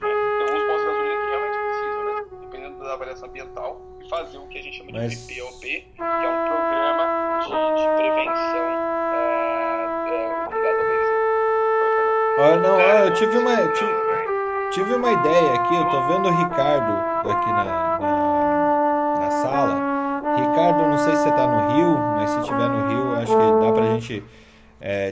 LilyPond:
\new Staff \with { instrumentName = "trombone" } { \time 4/4 \tempo 4 = 80 gis'2. fis'4~ | fis'1 | e'2 dis'4 e'4~ | e'2 a'2~ |
a'2. g'4 | f'2 e'4 f'8 e'8 | d'2 cis'4 d'4~ | d'2 cis'4 a4 | }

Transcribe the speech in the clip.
né? Tem alguns postos de gasolina que realmente precisam, né? dependendo da avaliação ambiental, e fazer o que a gente chama Mas... de PPOP, que é um programa de, de prevenção é, é, ligado ao benzeno. O que foi, Fernando? Oh, não, Cara, eu tive uma. Tive, tive uma ideia aqui, eu tô vendo o Ricardo aqui na, na, na sala. Ricardo, não sei se você tá no Rio, mas se tiver no Rio, acho que dá pra gente é,